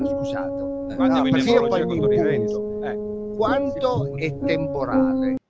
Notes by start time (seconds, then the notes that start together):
0.00 C#4
0.97 C4
1.46 A#3
1.96 G#3
3.46 C#4
3.93 C#3
4.41 C#4
4.92 C4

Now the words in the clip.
Scusate, Eh, no, perché io poi mi impunto. Eh, quanto Sì. è temporale?